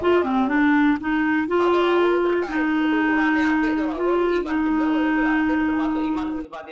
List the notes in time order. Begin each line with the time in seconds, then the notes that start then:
0.01 F4
0.23 C4
0.48 D4
1.00 D#4
1.47 F4
2.48 D#4
3.95 F4
4.44 D#4